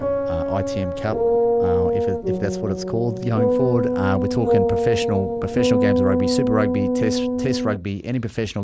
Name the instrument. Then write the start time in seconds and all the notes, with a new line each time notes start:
tuba
0.00 C#4
1.12 A#3
2.23 F#3
3.35 B3
4.43 A#3
5.55 B3